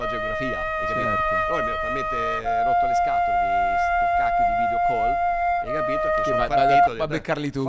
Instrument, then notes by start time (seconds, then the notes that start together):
flute
0.00 D#5
2.43 F5
5.65 D#5
6.49 F5